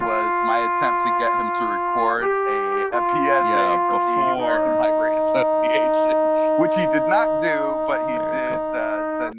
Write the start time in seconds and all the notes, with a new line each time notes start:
0.00 F4
2.21 G4
2.92 F4
4.37 D#4